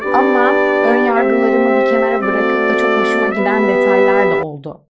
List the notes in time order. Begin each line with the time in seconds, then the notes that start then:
0.00 B3 D4 G4 D5
1.13 C4 E5
2.21 A3 F#4 D5
3.31 B3 G4 E5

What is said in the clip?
Ama ön yargılarımı bir kenara bırakıp da çok hoşuma giden detaylar da oldu.